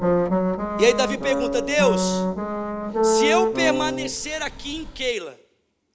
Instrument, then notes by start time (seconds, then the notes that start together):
bassoon
0.00 F3
0.29 F#3
0.57 G#3
1.19 C#3
1.77 F#3
2.35 G#3
2.93 A3
3.51 C3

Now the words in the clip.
E aí Davi pergunta: Deus, se eu permanecer aqui em Keila,